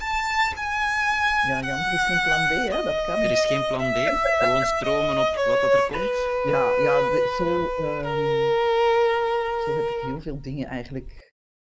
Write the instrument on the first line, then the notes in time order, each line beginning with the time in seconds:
violin
0.00 A5
0.56 G#5
1.62 F#5
2.71 D#5
3.78 E5
4.84 D#5
5.36 C#5
5.92 B4
8.03 A#4